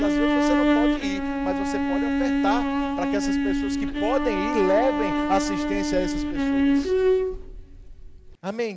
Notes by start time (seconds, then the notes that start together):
0.00 D4
1.00 C#4
3.93 D4
6.34 C#4
6.84 F#4